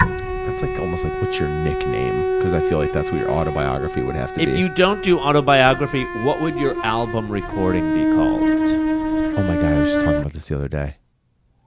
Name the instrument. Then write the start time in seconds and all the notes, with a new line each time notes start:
cello
0.00 F#4
5.70 F4
7.50 D#4
9.32 D4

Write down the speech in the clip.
That's like almost like what's your nickname? Because I feel like that's what your autobiography would have to be. If be. you don't do autobiography, what would your album recording be called? oh my god, I was just talking about this the other day.